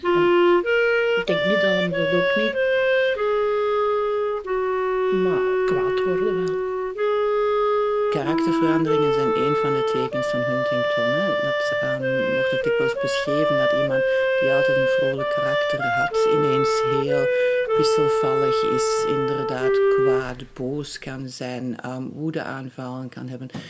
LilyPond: \new Staff \with { instrumentName = "clarinet" } { \time 4/4 \tempo 4 = 95 f'4 ais'4 d''4 cis''4 | c''4 gis'2 fis'4~ | fis'2. gis'4~ | gis'4 e'4 a'2 |
d''2. c''4 | ais'8 cis''8 d''4 c''2 | d''4 f''8 a'4. b'4 | a'2. g'4 | }